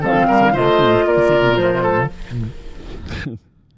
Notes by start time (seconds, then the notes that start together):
0.00 F3 C4 A4 F5
0.27 G3 A#4
0.52 A3 F4 C5 D#5
1.05 A#3 A#4 D5
1.56 F3 C5
1.82 A4